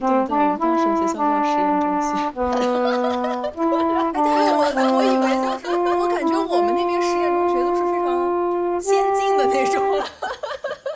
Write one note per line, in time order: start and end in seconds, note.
0.00 0.28 C4
0.28 0.57 D4
0.57 1.15 E4
1.15 2.32 D4
2.33 3.50 B3
3.54 4.12 E4
4.12 4.71 D4
4.71 5.59 C4
5.62 6.18 F4
6.18 6.46 E4
6.46 8.82 F4
8.82 10.00 G4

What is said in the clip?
对对，我们当时学校叫实验中学。哎，但是我我以为就是，我感觉我们那边实验中学都是非常先进的那种。